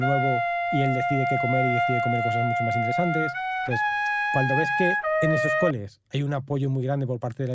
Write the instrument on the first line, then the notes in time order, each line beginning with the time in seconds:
trumpet
0.00 F5
3.34 F#5
3.70 G#5
5.03 D#5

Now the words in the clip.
nuevo y él decide qué comer y decide comer cosas mucho más interesantes. Entonces, cuando ves que en esos coles hay un apoyo muy grande por parte de la